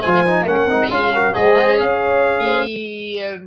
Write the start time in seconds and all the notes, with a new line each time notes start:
0.00 F3 F4 C5 G#5
0.26 D#4
0.45 A#3 C#4 A#4 F#5
0.66 C4 D#4
0.89 C#4 F4 G#4 F5
1.13 F#4 A#4
1.33 G#3 G#4 C5 D#5
1.79 C#4 C#5 F5
2.44 C5